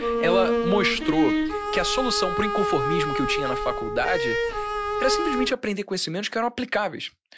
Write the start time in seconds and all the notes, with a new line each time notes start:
0.00 A#3
1.00 D#4
1.49 G#4
4.04 A#4
4.52 G#4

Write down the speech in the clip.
ela mostrou que a solução para o inconformismo que eu tinha na faculdade era simplesmente aprender conhecimentos que eram aplicáveis.